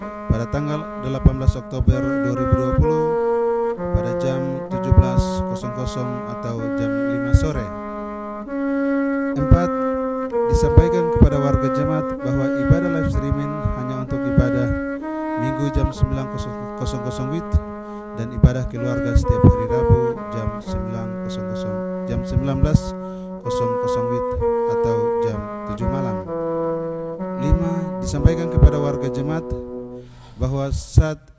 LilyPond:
\new Staff \with { instrumentName = "bassoon" } { \time 4/4 \tempo 4 = 64 gis2 cis'8 c'8 ais4 | f4 fis4 gis4 cis'4 | gis4 cis'4 c'4 ais4 | c'4 cis'4 gis4 cis'4 |
dis'4 gis2. | cis'8 b8 ais8 gis8 fis2~ | fis4 b4 ais4 gis8 fis8 | e4 fis4 b,2 | }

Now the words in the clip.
pada tanggal 18 Oktober 2020 pada jam 17.00 atau jam 5 sore. Empat, disampaikan kepada warga jemaat bahwa ibadah live streaming hanya untuk ibadah minggu jam 9.00 WIT dan ibadah keluarga setiap hari Rabu jam 9.00 jam 19.00 WIT atau jam 7 malam. Lima, disampaikan kepada warga jemaat bahwa saat